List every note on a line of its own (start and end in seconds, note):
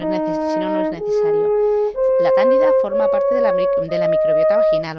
0.00 0.96 D#4
0.97 1.94 G#4
1.94 2.88 C5
2.88 3.85 C#5
3.88 4.84 D#5